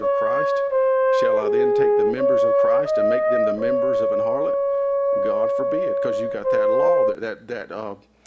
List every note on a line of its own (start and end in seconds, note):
0.00 0.70 C#5
0.70 1.42 C5
1.42 2.13 G#4
2.17 2.85 C#5
2.85 3.56 D#5
3.57 6.43 C#5
6.43 7.14 C5